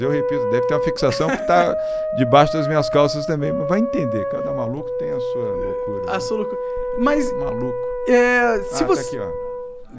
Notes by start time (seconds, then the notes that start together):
0.00 B4
0.97 C#5
1.35 D#5
3.38 C#5
4.76 B4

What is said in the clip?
Eu repito, deve ter uma fixação que está debaixo das minhas calças também. Mas vai entender, cada maluco tem a sua loucura. A né? sua loucura. Mas, Maluco. é, se ah, você. tá aqui, ó.